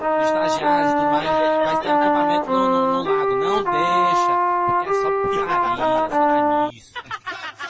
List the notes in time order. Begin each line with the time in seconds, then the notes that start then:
0.00 D#4
0.62 D4
1.23 D#4
1.84 D4
2.46 C4
3.05 G4
3.65 F4
4.86 G4
5.47 F4
5.79 D#4
6.10 D4